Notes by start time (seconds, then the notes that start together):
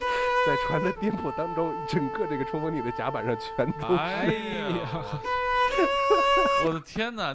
0.00 B4
0.95 A4
5.24 B4
5.71 C#5